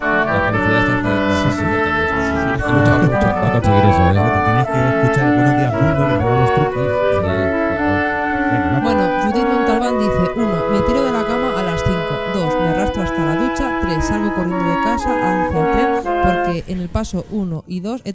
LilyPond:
<<
  \new Staff \with { instrumentName = "flute" } { \time 4/4 \tempo 4 = 116 d''2 e''2~ | e''4 d''2 g''4 | fis''4 e''4 fis''4 e''4 | fis''4 d''4 e''4 fis''4~ |
fis''4 g''4 fis''4 dis''4 | e''1 | fis''4 gis''2. | ais''4 gis''4 fis''4 f''4 | }
  \new Staff \with { instrumentName = "oboe" } { \time 4/4 fis'8 g'8 a'4 b'4 a'4~ | a'8 g'8 fis'4 g'8 a'8 b'8 cis''8 | d''4 a'2 ais'8 b'8 | cis''4 b'4 a'2~ |
a'4 b'4 cis''4 b'4~ | b'1~ | b'1 | cis''4 gis'4 cis''4 c''4 | }
  \new Staff \with { instrumentName = "clarinet" } { \time 4/4 a4 d'2. | cis'4 d'4 b4 e'4 | a8 b8 cis'4 d'4 e'8 d'8 | fis'4. g'8 fis'8 e'8 d'4~ |
d'2 cis'4 fis'4 | gis'1 | dis'4 e'2.~ | e'4 dis'4 cis'4 f'4 | }
  \new Staff \with { instrumentName = "bassoon" } { \time 4/4 d8 e8 fis4 g4 a4 | a,4 d4 g8 fis8 e4 | d4 a4 d'4 cis'8 b8 | ais4 b4 cis'4 d'4 |
cis'4 b4 ais4 b4 | e2. gis4 | b4 e'2 dis'4 | cis'4 b4 ais4 gis4 | }
>>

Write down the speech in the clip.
Sí, ¿no? La felicidad está bastante sí. cerca de eso, sí. Sí. He luchado mucho para conseguir eso, Eh, ¿eh? Te tienes que escuchar el Buenos Días Mundo que te da los truquis. y Sí, ya. claro. Venga, Blanca. Bueno, Judith Montalbán dice: 1. Me tiro de la cama a las 5. 2. Me arrastro hasta la ducha. 3. Salgo corriendo de casa hacia el tren porque en el paso 1 y 2 he